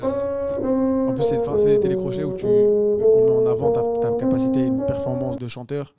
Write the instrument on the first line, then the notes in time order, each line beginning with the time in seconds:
tuba
0.02 C#4
0.62 C4
1.18 A#3
1.51 G#3
1.81 F#3
2.42 G#3
2.99 A3
3.61 A#3
4.21 C4
4.78 C#4